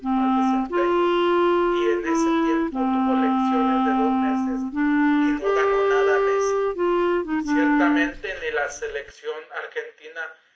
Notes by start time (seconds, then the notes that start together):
0.00 C4
0.69 F4
2.02 E4
2.71 C4
4.72 D4
5.41 G4
6.75 F4
7.24 D#4
7.43 D4